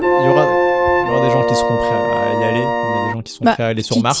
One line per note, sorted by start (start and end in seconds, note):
0.00 1.04 F4
0.00 3.14 F4
0.00 1.06 C5
0.00 1.05 A5
1.04 3.14 A#3
1.04 3.14 D5
1.04 3.14 A#5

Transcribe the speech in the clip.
il y aura, y, y aura des gens qui seront prêts à y aller, comme il y a des gens qui sont Bah, prêts à aller sur Petite Mars.